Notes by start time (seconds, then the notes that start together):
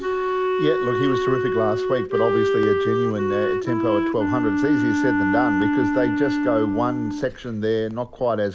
0.00 F#4
2.09 G4
3.15 F#4
3.63 E4
4.16 D4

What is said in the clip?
Yeah, look, he was terrific last week, but obviously a genuine uh, tempo at 1200. It's easier said than done because they just go one section there, not quite as